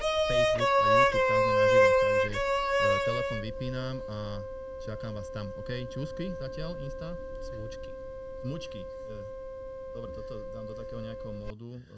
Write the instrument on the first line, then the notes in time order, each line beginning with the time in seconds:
violin
0.00 D#5
0.59 C#5
1.12 C5
2.33 C#5
3.44 C5